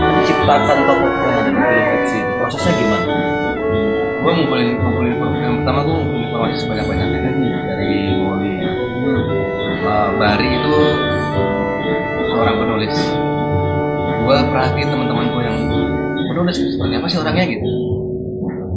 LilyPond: <<
  \new Staff \with { instrumentName = "trumpet" } { \time 4/4 \tempo 4 = 118 d''4 e''4 fis''4 d''4~ | d''4 e''4 fis''4 e''4~ | e''2 fis''2~ | fis''1~ |
fis''2~ fis''16 e''4.~ e''16~ | e''16 d''2 e''4.~ e''16~ | e''4~ e''16 fis''2~ fis''8.~ | fis''1 | }
  \new Staff \with { instrumentName = "horn" } { \time 4/4 a'4. b'8 cis''4 b'4~ | b'4 a'2.~ | a'1~ | a'1~ |
a'4~ a'16 b'2 a'8 g'16~ | g'16 fis'2 b'4 a'8.~ | a'1~ | a'1 | }
  \new Staff \with { instrumentName = "trombone" } { \time 4/4 fis'4 e'4 cis'4 fis'4~ | fis'4 e'4 d'4 cis'4~ | cis'2 d'2~ | d'1~ |
d'2.~ d'16 cis'8.~ | cis'16 d'2.~ d'8.~ | d'16 cis'4 d'2~ d'8.~ | d'1 | }
  \new Staff \with { instrumentName = "tuba" } { \time 4/4 d'4 cis'4 ais4 b4~ | b4 cis'4 d'4 a4~ | a2 d2~ | d2.~ d16 d'8.~ |
d'8. cis'8 b8 a8 g4 a8.~ | a16 d2 g4 a8.~ | a4~ a16 d2~ d8.~ | d1 | }
>>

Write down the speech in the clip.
menciptakan tokoh yang ada di film fiksi itu? Prosesnya gimana? Gue ngumpulin ngumpulin informasi yang pertama gue ngumpulin informasi sebanyak banyaknya dari Molly. Uh, Bari itu seorang penulis. Gue perhatiin teman-teman gue yang penulis seperti apa sih orangnya gitu.